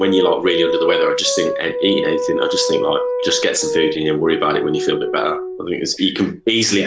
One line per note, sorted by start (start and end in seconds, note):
0.00 0.41 A#4
0.42 1.22 B4
1.22 1.63 C#5
1.63 3.57 B4
3.58 3.99 A#4
4.01 5.64 F#4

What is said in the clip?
when you're like really under the weather, I just think eating anything, I just think like just get some food in and then worry about it when you feel a bit better. I think it's, you can easily